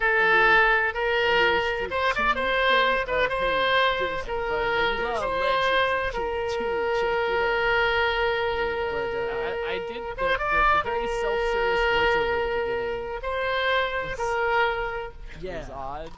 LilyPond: \new Staff \with { instrumentName = "oboe" } { \time 4/4 \tempo 4 = 127 a'2 ais'2 | c''8 d''8 c''4. b'8 c''4~ | c''4 ais'2 c''4~ | c''4 ais'2.~ |
ais'1~ | ais'4. c''8 d''4 ais'4~ | ais'1 | c''2 ais'2 | }